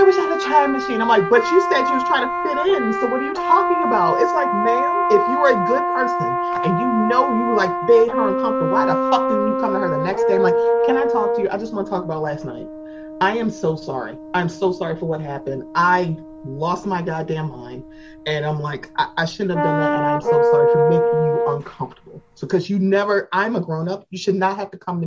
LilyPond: \new Staff \with { instrumentName = "trombone" } { \time 4/4 \tempo 4 = 89 g'2 f'2 | g'4 f'2.~ | f'1 | c'2. ais4~ |
ais4 dis'2.~ | dis'1~ | dis'1~ | dis'4 d'4 ais2 | }